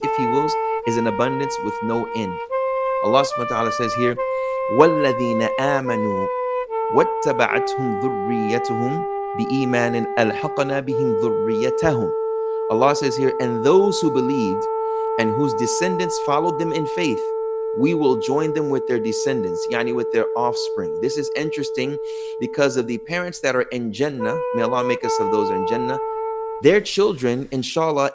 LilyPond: \new Staff \with { instrumentName = "saxophone" } { \time 4/4 \tempo 4 = 72 a'4 ais'2 c''4 | d''4 c''2 b'4 | a'4 g'2.~ | g'4 a'2.~ |
a'1~ | a'1~ | a'1~ | a'4 b'4 a'2 | }